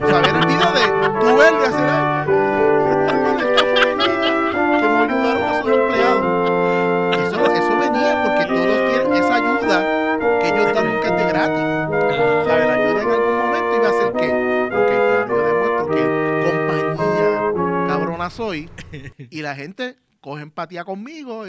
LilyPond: <<
  \new Staff \with { instrumentName = "trumpet" } { \time 4/4 \tempo 4 = 106 d''2 cis''4 d''4 | b'4 g'4 d''4 e''4 | f''4 g''4 e''4 f''4~ | f''4 d''4 g''4 dis''4 |
f''4 g''4 f''4 dis''8 f''8 | fis''4 f''4 dis''4 d''4~ | d''4 dis''4 f''4 d''4 | dis''2 c''4 cis''4 | }
  \new Staff \with { instrumentName = "horn" } { \time 4/4 a'1 | g'4. a'8 b'4 e'4 | f'8 a'8 ais'4 c''8 ais'8 a'4~ | a'4 f'4 d''4 c''4~ |
c''8 ais'2.~ ais'8~ | ais'4 b'8 ais'4 gis'8 ais'4~ | ais'4 fis'4 b'4 ais'4~ | ais'2 gis'2 | }
  \new Staff \with { instrumentName = "trombone" } { \time 4/4 fis'2 e'4 fis'4 | d'2 g'2 | d'8 f'8 e'8 d'8 c'2~ | c'4 d'2 g'4 |
f'4 dis'4 d'4 dis'4~ | dis'4. d'8 dis'4 f'4~ | f'4 dis'4 gis'4 f'4 | g'2 dis'4 cis'4 | }
  \new Staff \with { instrumentName = "tuba" } { \time 4/4 d8 e8 fis8 g8 a4 d4 | g8 a8 b8 c'8 b4 cis'4 | d'4 c'8 ais8 a8 g8 f4~ | f4 ais4 b4 c'4 |
d'4 dis'4 ais8 gis8 fis8 f8 | dis4 gis8 ais8 b4 ais4~ | ais4 b4 gis4 ais4 | dis2 gis4 f4 | }
>>